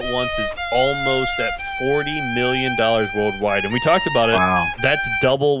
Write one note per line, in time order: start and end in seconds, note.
0.00 0.53 D#5
0.56 1.58 F5
1.58 3.42 G5
3.48 3.70 G#5
3.70 4.22 A#5
4.22 4.74 G#5
4.77 5.30 G5